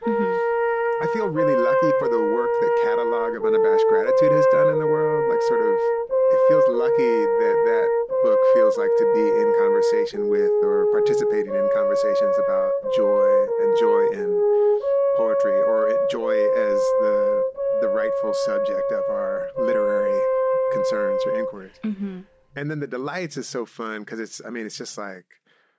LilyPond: \new Staff \with { instrumentName = "horn" } { \time 4/4 \tempo 4 = 89 ais'2 c''4 ais'4~ | ais'4 a'4 c''4 ais'4~ | ais'4 c''4 ais'2 | c''4 ais'2 gis'4~ |
gis'4 cis''2 c''4 | ais'4 gis'4 cis''2 | c''2 cis''2~ | cis''4 c''2. | }